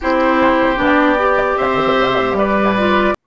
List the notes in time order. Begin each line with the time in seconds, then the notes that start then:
0.00 C4 E4 G4 C5
0.76 B3 D4 D5
1.19 G4
1.56 C4 C5 E5
2.33 G3 B4 D5
2.77 F4